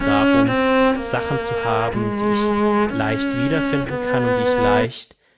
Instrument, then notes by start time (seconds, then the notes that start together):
cello
0.00 C#4
0.47 C4
0.95 A#3
1.93 G#3
2.89 C#4
3.89 B3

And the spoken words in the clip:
darum, Sachen zu haben, die ich leicht wiederfinden kann und die ich leicht